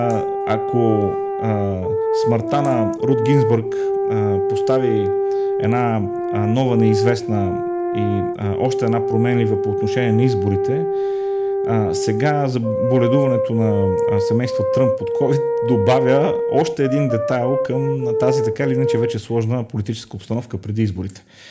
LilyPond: \new Staff \with { instrumentName = "horn" } { \time 4/4 \tempo 4 = 100 g'2. a'4 | e'4 a'4 g'2~ | g'2 f'4 g'4 | f'2 g'2~ |
g'1~ | g'4 c''4. ais'4. | c''4 ais'2. | dis''8 d''8 c''8 ais'8 a'4 ais'4 | }